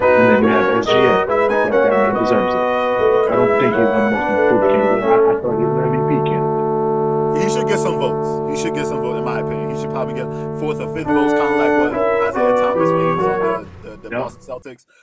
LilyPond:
<<
  \new Staff \with { instrumentName = "trumpet" } { \time 4/4 \tempo 4 = 141 b'4 cis''4 dis''4 e''8 gis''8 | fis''8 e''8 dis''2~ dis''8. e''16~ | e''8. fis''2 e''4~ e''16~ | e''16 d''2.~ d''8.~ |
d''1~ | d''1~ | d''2 fis''2 | e''4 d''4 cis''2 | }
  \new Staff \with { instrumentName = "horn" } { \time 4/4 fis'2 ais'4 b'4 | cis''4 b'2.~ | b'8. cis''4 b'2 a'16~ | a'8. fis'2.~ fis'16~ |
fis'1~ | fis'1~ | fis'2 a'2 | ais'4 b'2 ais'4 | }
  \new Staff \with { instrumentName = "trombone" } { \time 4/4 dis'4 cis'4 fis'4 e'8 dis'8 | cis'8 fis'2.~ fis'16 e'16~ | e'4.~ e'16 d'2 cis'16~ | cis'8. a2.~ a16~ |
a1~ | a1~ | a2 d'2 | e'4 fis'4 g'4 fis'8 e'8 | }
  \new Staff \with { instrumentName = "tuba" } { \time 4/4 b4 ais4 gis8 fis8 gis4 | ais4 b2 a8. gis16~ | gis8. ais4 b8 a8 g4 a16~ | a8. d2.~ d16~ |
d1~ | d1~ | d2 d'2 | cis'4 b4 e4 fis4 | }
>>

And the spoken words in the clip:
and then you have SGA. I feel like that man deserves it. Okay. I don't think he's the most improved candidate. I, I feel like he's an MVP candidate. he should get some votes. He should get some votes, in my opinion. He should probably get fourth or fifth votes, kind of like what Isaiah Thomas when he was on the the, the Yeah. Boston Celtics,